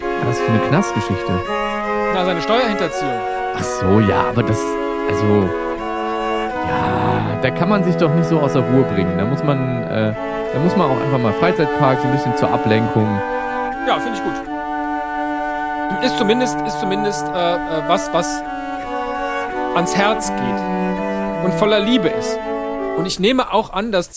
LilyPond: <<
  \new Staff \with { instrumentName = "flute" } { \time 4/4 \tempo 4 = 83 cis''2 dis''4 e''4 | fis''4 dis''4 cis''2 | fis''2 e''2~ | e''1 |
fis''2 g''2 | fis''1~ | fis''8 e''8 fis''2.~ | fis''4 e''2. | }
  \new Staff \with { instrumentName = "violin" } { \time 4/4 gis'4 ais'8 cis''4 c''8 cis''4~ | cis''4 b'4 gis'2 | cis''4 b'8 fis'8 gis'2~ | gis'2 a'2~ |
a'2 b'4 a'4~ | a'1~ | a'2 cis''4 fis'4 | b'2 a'4. g'8 | }
  \new Staff \with { instrumentName = "saxophone" } { \time 4/4 f'2 gis'2 | fis'2 e'2~ | e'4 dis'4 b2~ | b2 cis'8 d'8 e'8 cis'8 |
d'2. e'4 | d'1~ | d'2 cis'4 d'4~ | d'2~ d'8 b8 cis'4 | }
  \new Staff \with { instrumentName = "cello" } { \time 4/4 cis'8 c'8 ais4 gis4 cis'4 | ais4 b4 cis'4. b8 | a4 b4 e2~ | e2 a8 b8 cis'8 a8 |
d'4 cis'4 b4 cis'4 | d'2 d2 | d'4. cis'8 b8 ais8 b8 a8 | g8 fis8 g8 e8 a2 | }
>>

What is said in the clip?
was für eine Knastgeschichte. Na, seine Steuerhinterziehung. Ach so, ja, aber das, also, ja, da kann man sich doch nicht so aus der Ruhe bringen. Da muss man, äh, da muss man auch einfach mal Freizeitpark, so ein bisschen zur Ablenkung. Ja, finde ich gut. Ist zumindest, ist zumindest äh, äh, was, was ans Herz geht und voller Liebe ist. Und ich nehme auch an, dass